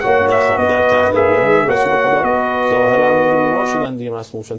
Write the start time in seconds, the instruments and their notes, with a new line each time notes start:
0.00 tuba A#3, trombone F#4, horn C#5, trumpet F#5
0.31 trumpet E5
0.55 tuba B3, horn B4, trumpet D#5
1.12 tuba A#3, trombone G#4, trumpet E5
1.40 tuba G#3
1.66 tuba A#3, trombone F#4, horn C#5, trumpet F#5
2.23 tuba B3, horn B4, trumpet D#5